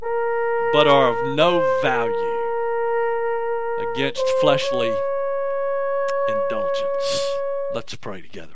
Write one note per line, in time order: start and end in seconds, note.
0.01 1.38 A#4
1.38 1.83 C5
1.83 4.14 A#4
4.15 4.60 C5
4.60 7.83 C#5